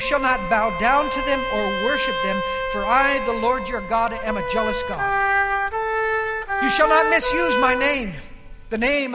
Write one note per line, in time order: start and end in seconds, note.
0.00 4.26 C5
4.26 4.96 B4
4.96 5.71 G4
5.71 6.45 A4
6.47 6.82 G4
6.82 7.19 A4
7.21 7.95 B4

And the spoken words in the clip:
shall not bow down to them or worship them, for I, the Lord your God, am a jealous God. You shall not misuse my name, the name